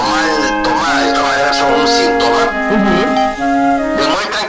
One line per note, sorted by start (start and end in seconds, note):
0.00 0.85 G#3
0.00 0.84 D#4
0.00 0.83 C5
0.00 0.83 G#5
0.85 2.51 C#4
0.85 1.66 C#4
0.85 4.14 G#4
0.85 2.51 F5
1.66 2.49 A#3
2.49 3.33 G#3
2.49 3.34 C4
2.49 3.35 D#5
3.35 3.76 C#4
3.35 4.14 C#4
3.35 3.77 F5
3.77 4.14 D#4
3.77 4.14 D#5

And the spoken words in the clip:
mal tomadas, de todas maneras son un síntoma, demuestran